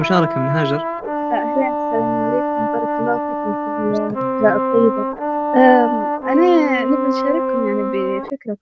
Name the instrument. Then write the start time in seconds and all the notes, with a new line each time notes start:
trombone
0.00 E4
1.04 D4
4.12 C4
5.17 D4
6.20 C4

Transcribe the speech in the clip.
مشاركة من هاجر. أهلا السلام عليكم. بارك الله فيكم في القراءة الطيبة. آمم، أنا نبي نشارككم يعني بفكرة